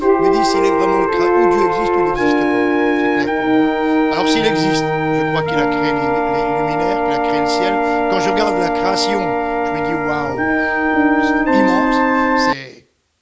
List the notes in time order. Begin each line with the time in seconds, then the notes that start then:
0.00 E4 G4 C5
0.53 A#4
1.07 F4 A4
2.15 D4 A#4 G#5
3.26 D#4 G5
4.37 D#3
5.45 A#3 D4 F5
10.36 D#4 G5
10.93 D4
11.45 C4 C5 A5